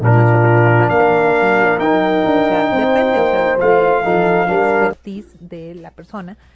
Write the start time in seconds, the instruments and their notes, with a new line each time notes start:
0.00 tuba A#2, trombone D4, horn F4, trumpet A#4
0.89 tuba A#3, horn A#4, trumpet F5
1.79 tuba D#4, trombone D#4, trumpet G5
2.25 tuba D4
2.70 tuba C4, horn C5
3.14 tuba A#3
3.60 tuba A3, trombone F4, trumpet F5
4.02 tuba F3, trombone D#4, horn A4
4.47 tuba G3, trombone D4, horn A#4